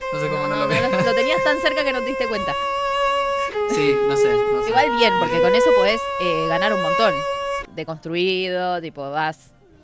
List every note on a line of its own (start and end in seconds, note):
0.01 2.33 C5
2.33 3.51 C#5
3.53 4.71 G#4
4.71 5.29 A#4
5.29 5.87 B4
5.87 7.64 C#5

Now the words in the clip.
No sé cómo no, lo vi. lo tenías tan cerca que no te diste cuenta. sí, no sé. Igual bien, porque De- con eso podés eh, ganar un montón. De construido, tipo, vas